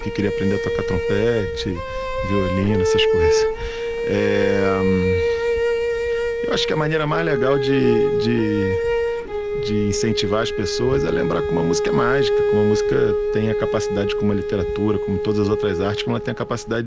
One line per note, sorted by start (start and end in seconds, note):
0.00 1.75 A#4
1.75 2.64 C5
2.67 3.54 A4
3.54 7.07 A#4
7.08 8.37 G#4
8.37 9.25 A#4
9.27 16.76 G#4